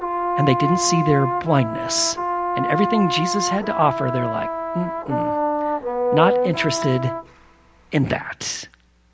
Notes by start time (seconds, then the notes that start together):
0.00 F4
1.44 E4
2.16 F4
3.61 E4
5.09 D4
5.81 B3
6.52 E4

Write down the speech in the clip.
and they didn't see their blindness. And everything Jesus had to offer, they're like, Mm-mm, not interested in that.